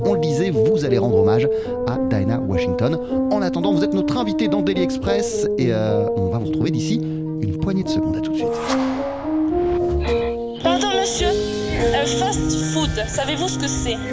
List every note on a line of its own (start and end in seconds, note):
0.00 0.53 A#3
0.53 0.81 A3
0.86 1.08 G3
1.08 1.64 A3
1.65 1.93 B3
1.94 2.50 C4
2.52 3.08 B3
3.09 3.61 C4
3.61 4.17 D4
4.18 4.44 D#4
4.44 4.72 D4
4.75 5.03 C4
5.05 5.31 A#3
5.31 5.58 G#3
5.58 5.86 F3
5.87 6.41 A#3
6.41 7.81 D#3
7.85 8.39 D#4
8.39 8.67 A#3
8.67 8.95 C4
8.96 9.23 C#4
9.23 9.50 D#4
9.50 10.05 F4
10.05 10.61 A#3
10.63 10.90 C4
10.90 11.18 A#3
11.18 11.74 G#3
11.79 12.33 A#3
12.33 12.89 D#3